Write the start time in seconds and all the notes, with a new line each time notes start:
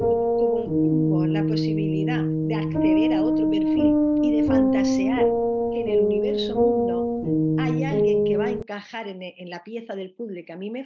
0.00 A#3
0.66 D#3
2.74 D#4
3.77 D4
4.47 C4
5.17 A#3
5.86 G#3
6.55 A#3
7.23 D#3
7.90 G#3